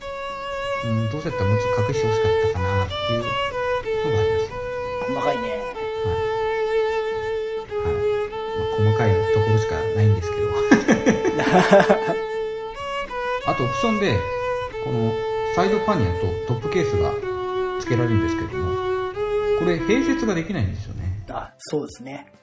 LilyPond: \new Staff \with { instrumentName = "violin" } { \time 4/4 \tempo 4 = 94 cis''2 b'4 a'4 | b'8 d''8 cis''8 b'8 a'4 b'4~ | b'4 a'2. | gis'4 a'2. |
gis'4 a'2. | cis''8 b'8 cis''4 b'4 a'4~ | a'2 gis'4 fis'4 | e'4 fis'4 gis'4 e'4 | }